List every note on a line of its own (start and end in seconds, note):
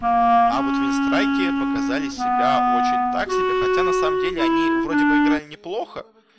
0.01 0.52 A#3
0.52 2.14 C#4
2.16 3.24 B3
3.26 4.34 F#4
4.34 4.87 E4
4.87 5.39 D4